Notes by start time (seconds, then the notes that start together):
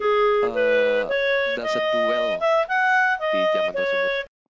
0.00 G#4
0.54 B4
1.08 C#5
1.62 D#5
2.40 E5
2.68 F#5
3.19 D#5
3.73 C#5